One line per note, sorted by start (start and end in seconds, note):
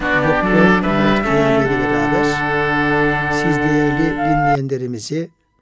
0.00 0.41 B3
0.00 1.24 D4
0.00 0.21 F#4
0.00 0.82 D5
0.22 0.42 G4
0.41 0.83 F#3
0.41 0.81 A4
0.81 1.24 G3
0.81 1.23 B4
0.81 1.64 E5
1.24 1.64 A3
1.24 1.65 C#4
1.24 4.55 A4
1.64 4.54 D3
1.64 4.55 D4
1.64 4.13 F#5
4.16 4.55 F5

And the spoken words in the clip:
Doktor Murat Kaya Bey ile beraber siz değerli dinleyenlerimizi